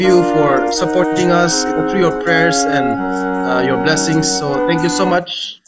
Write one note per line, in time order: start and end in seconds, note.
0.00 0.74 D4
0.00 0.74 F4
0.00 1.48 A#4
0.00 0.75 F5
0.74 1.48 D#4
0.74 2.23 D#4
0.74 2.23 F#5
1.49 2.23 C4
1.49 2.97 G#4
2.23 4.46 C#4
2.23 2.97 C#4
2.23 2.95 F5
2.95 4.44 F#3
2.95 4.46 A#4
2.95 5.17 F#5
4.44 5.17 B3
4.44 5.17 D4
4.44 5.17 B4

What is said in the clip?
you for supporting us you know, through your prayers and uh, your blessings. So thank you so much.